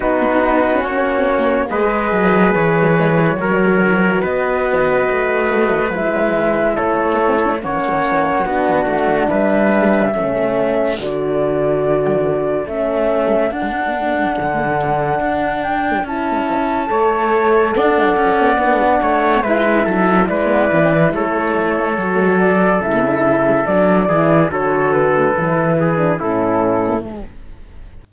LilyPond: <<
  \new Staff \with { instrumentName = "flute" } { \time 4/4 \tempo 4 = 71 b'4 cis''4 dis''4 cis''4~ | cis''4 dis''2 e''4 | cis''4 fis''2 e''4~ | e''4 d''2 e''4 |
fis''2~ fis''8 g''8 a''4~ | a''4 fis''2 e''4 | d''4 cis''4. d''8 e''4 | d''4 cis''8 b'4. a'4 | }
  \new Staff \with { instrumentName = "trumpet" } { \time 4/4 fis'2 b'2 | ais'4 b'2. | a'4 cis''4 fis'4 b'4 | a'1~ |
a'1 | cis''4 d''4. cis''8 b'8 a'8 | b'4 a'2.~ | a'8 gis'8 a'4. gis'8 e'4 | }
  \new Staff \with { instrumentName = "horn" } { \time 4/4 dis'4 cis'4 gis'2 | fis'2. e'4~ | e'4 cis'4 d'2 | cis'4 fis'2 cis'4 |
d'2. e'4 | a'2 d'4 e'4~ | e'2 fis'4 e'4 | d'8 e'8 fis'4 e'8. d'16 cis'4 | }
  \new Staff \with { instrumentName = "cello" } { \time 4/4 b4 ais4 gis8 fis8 e4 | fis4 b4 a4 gis4 | a4 ais4 b8 a8 g4 | a4 d2 a4 |
d'4 d4 d'4 cis'4 | a4 d'8 cis'8 b8 a8 gis8 fis8 | gis8 e8 a4 fis4 cis4 | fis8 e8 d4 e4 a,4 | }
>>